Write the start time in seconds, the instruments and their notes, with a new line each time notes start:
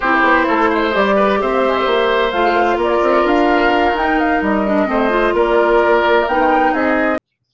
0.00 bassoon C4, clarinet E4, oboe G4, flute C5
0.22 bassoon B3
0.47 bassoon A3, oboe A4
0.69 oboe C5
0.92 bassoon G3, clarinet G4, flute D5
1.15 oboe B4
1.41 bassoon C4, oboe C5, flute E5
1.86 bassoon A#3
2.31 bassoon A3, clarinet F4, flute F5
2.76 bassoon A#3, oboe A#4
2.82 flute D5
3.02 bassoon C4
3.24 bassoon D4, flute F5
3.93 bassoon D#4, clarinet D#4, flute G5
4.19 flute F5
4.41 bassoon G3, flute D#5
4.65 clarinet D4
4.86 bassoon A3, clarinet C4, oboe C5
5.09 clarinet F4
5.33 bassoon A#3, oboe A#4, flute D5
6.27 bassoon B3, clarinet D#4, flute G5
6.73 bassoon C4, oboe G#4, flute D#5